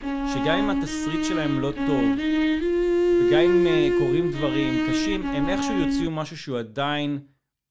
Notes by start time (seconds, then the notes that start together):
0.02 C#4
0.86 D#4
1.76 C#4
2.17 D#4
2.60 F4
4.34 D#4
5.21 C#4